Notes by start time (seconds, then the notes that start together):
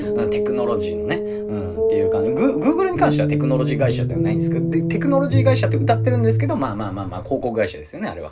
0.00 G#3
1.74 A3
2.95 D3
3.81 B2
4.12 E3
5.31 A2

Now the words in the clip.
うん、テクノロジーのね、うん、っていうか、Google に関してはテクノロジー会社ではないんですけど、で、テクノロジー会社って歌ってるんですけど、まあまあまあまあ、広告会社ですよね、あれは。